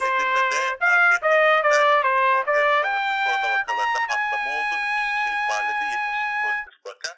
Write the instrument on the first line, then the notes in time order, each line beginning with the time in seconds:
trumpet
0.00 C5
0.80 F5
1.22 D#5
1.62 D5
2.03 C5
2.46 D5
2.83 G5
3.67 A#5
4.08 G#5